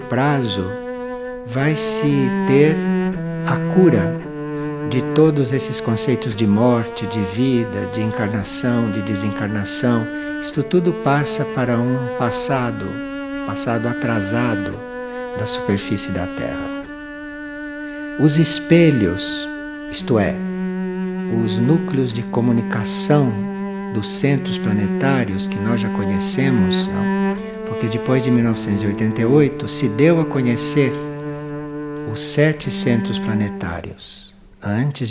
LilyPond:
\new Staff \with { instrumentName = "cello" } { \time 4/4 \tempo 4 = 57 b4. a8 g8 fis8 e4 | d4 a4 ais4 b4 | cis'4 d'4 a4 b4 | cis'4 d'4 b4 cis'4 |
d'2. fis4~ | fis4 g2 fis4 | g4 fis8 g8 a4 a,4 | d2. g4 | }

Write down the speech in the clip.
prazo vai se ter a cura de todos esses conceitos de morte, de vida, de encarnação, de desencarnação. Isto tudo passa para um passado, passado atrasado da superfície da Terra. Os espelhos, isto é, os núcleos de comunicação dos centros planetários que nós já conhecemos, não? Porque depois de 1988 se deu a conhecer os sete centros planetários. Antes